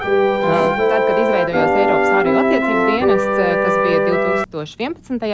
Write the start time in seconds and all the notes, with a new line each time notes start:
0.00 G3 G4 B4 G5
0.42 F4
0.76 A3 E4 C5
1.50 B3 D4 G4 F5
2.23 C4 E4 E5
2.60 F4 A4
2.97 G3 G4 B4 D5
4.11 E5